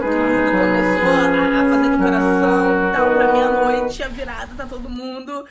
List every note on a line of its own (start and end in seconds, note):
0.00 0.51 G#3
0.00 1.01 D#4
0.00 1.97 G#4
0.00 1.97 B4
0.51 1.00 F#3
1.01 1.50 F3
1.01 2.94 C#4
1.52 1.98 C#3
1.98 2.95 F#3
1.98 3.96 F#4
1.98 2.95 A#4
2.94 3.93 D#3
2.94 3.92 B3
2.94 3.94 B4